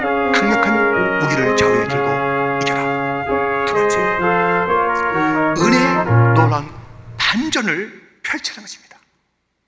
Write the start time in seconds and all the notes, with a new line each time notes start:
0.00 C#4 G#4 F5
0.23 C4
0.47 A#3 A#4
0.71 G#3
0.92 F#3 D#5
1.40 G#3 C4 G#4
1.86 C#3 C#4 F5
3.25 C#4 G#4 C#5
3.72 G#3 C5 D#5
3.96 F#3
4.18 F3 A4 F5
4.67 A#3 F4 C#5
4.88 A#4
5.11 D#3 F#4
5.34 D#4
5.58 F3 C4 A4 C5
5.81 C#4
5.94 D#4
6.05 A#2 C#4 F4 A#4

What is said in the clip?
강력한 무기를 좌우에 들고 이겨라. 두 번째, 은혜의 놀라운 반전을 펼치는 것입니다.